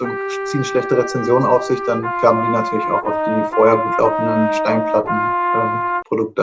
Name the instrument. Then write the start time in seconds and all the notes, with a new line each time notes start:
trombone
0.03 G4
2.03 F4
3.05 D#4
3.52 F4
4.03 D#4
5.06 F4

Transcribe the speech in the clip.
und ziehen schlechte Rezensionen auf sich. Dann färben die natürlich auch auf die vorher gut laufenden Steinplattenprodukte